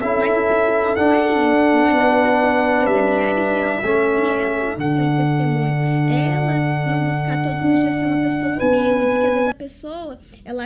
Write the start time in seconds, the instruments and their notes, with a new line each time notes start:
0.00 tuba C#4, trombone E4, horn A4, trumpet E5
0.95 tuba D4, trombone D4, trumpet F#5
1.92 tuba B3, horn B4
2.86 tuba G3, trumpet E5
3.82 tuba A3, trombone C#4, horn A4
4.77 tuba D3, trombone D4, trumpet F#5
7.61 tuba D4
8.56 tuba B3, horn B4, trumpet G#5